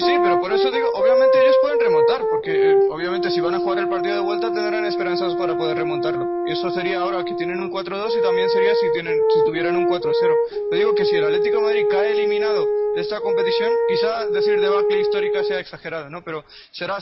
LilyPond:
\new Staff \with { instrumentName = "horn" } { \time 4/4 \tempo 4 = 123 f'4 g'8 ais'8 c''4. ais'8~ | ais'8 a'8 g'4 f'2~ | f'1~ | f'1~ |
f'8 ais'2 a'4 f'8~ | f'8 ais'4 gis'2~ gis'8~ | gis'2. ais'4~ | ais'4 gis'2. | }